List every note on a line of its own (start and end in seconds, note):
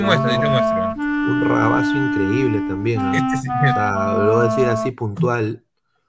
0.01 0.95 A3
0.95 2.92 D4
2.92 3.42 C4
3.45 3.92 B3
3.92 4.90 A3